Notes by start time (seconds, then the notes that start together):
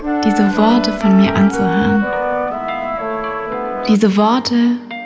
0.00 D4 A4 F#5
0.51 G3 B4 E5
0.99 A3 C#4 A4
1.25 G4
1.48 A#3 F#4 F#5
2.00 B3 D5
2.48 G#3 E4 E5
2.98 A3 C#5
3.47 B3 B4
3.73 G#3